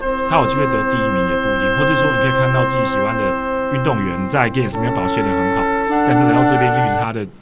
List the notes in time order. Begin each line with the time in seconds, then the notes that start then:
0.00 C4 E4 C5 G5
4.72 C#4 A4
5.87 D4 F#5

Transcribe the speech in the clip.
他有机会得第一名也不一定，或者说你可以看到自己喜欢的 运动员在 games 没有表现得很好，但是来到这边，也许是他的